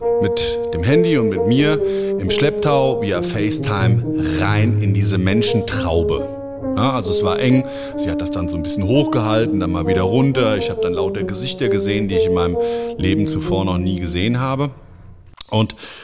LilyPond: \new Staff \with { instrumentName = "tuba" } { \time 4/4 \tempo 4 = 134 ais2 a4 ais8 gis8 | g4 gis4 ais4 f8 dis8 | cis8 ais,8 dis4 gis,4.~ gis,16 gis16~ | gis16 ais8 c'8 gis8 cis'4 c'4 gis16~ |
gis8. cis'4 d'2~ d'16 | dis'4 dis4 ais4 c'8 ais8 | a8 g8 fis4 g4 a4 | ais4 dis4 f2 | }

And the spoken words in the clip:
mit dem Handy und mit mir im Schlepptau via FaceTime rein in diese Menschentraube. Ja, also es war eng. Sie hat das dann so ein bisschen hochgehalten, dann mal wieder runter. Ich habe dann lauter Gesichter gesehen, die ich in meinem Leben zuvor noch nie gesehen habe. Und